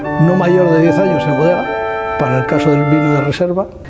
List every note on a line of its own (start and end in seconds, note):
0.00 0.83 D3
0.00 0.41 F#4
0.00 0.41 D5
0.00 0.84 A5
0.41 0.83 E4
0.41 0.61 C#5
0.61 1.64 D5
0.83 1.03 D4
0.83 1.64 D4
0.83 2.48 G5
1.03 1.64 B3
1.64 2.47 C#4
1.64 3.28 A4
1.64 2.46 E5
2.47 3.29 D4
2.47 3.29 D5
2.47 3.29 F5